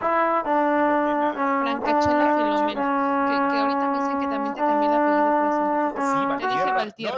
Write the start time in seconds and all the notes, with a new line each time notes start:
0.01 E4
0.44 D4
1.35 C#4
1.85 D4
2.74 C#4
4.57 D4
5.96 C#4
6.41 F#4